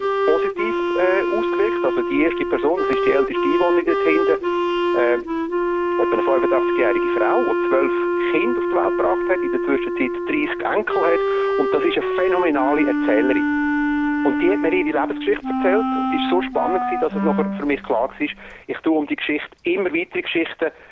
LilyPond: \new Staff \with { instrumentName = "clarinet" } { \time 4/4 \tempo 4 = 109 g'4 f'2.~ | f'4 g'4 f'4 g'4 | f'4. e'8 f'2~ | f'1~ |
f'2.~ f'8. g'16~ | g'4.~ g'16 fis'4 d'4~ d'16~ | d'1 | c'2 b4 g4 | }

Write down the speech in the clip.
positiv äh, ausgewirkt. Also die erste Person, das ist die älteste Einwohnerin dort hinten, äh, etwa eine 85-jährige Frau, die zwölf Kinder auf die Welt gebracht hat, in der Zwischenzeit 30 Enkel hat und das ist eine phänomenale Erzählerin. Und die hat mir ihre Lebensgeschichte erzählt und die ist so spannend gewesen, dass es nachher für mich klar war, ich tue um die Geschichte immer weitere Geschichten